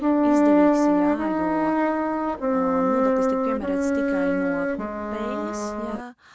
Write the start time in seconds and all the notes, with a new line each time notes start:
0.00 D4
1.17 D#4
2.39 C4
3.61 C#4
4.77 G#3